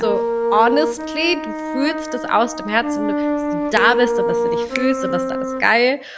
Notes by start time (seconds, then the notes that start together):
0.00 A#3
0.96 D#4
2.81 D4
3.74 A#3
4.68 C4